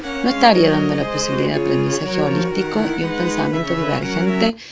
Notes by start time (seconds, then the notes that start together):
0.00 A#3 C#4 C#5 F#5
0.26 G#3 F5
0.50 F#3 A#4 D#5
1.01 G#3 G#4 C5
1.28 F#4
1.51 C#3 F4 G#4 C#5
2.01 F#3 F#4 A#4
2.27 F3
2.50 D#3 F#5
2.78 E4
3.00 G#3 D#4 B4
3.49 C#3 C#4 E5
3.64 C#5
3.75 B4
4.01 F#3 A#4 F#5
4.27 E5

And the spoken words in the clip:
no estaría dando la posibilidad de aprendizaje holístico y un pensamiento divergente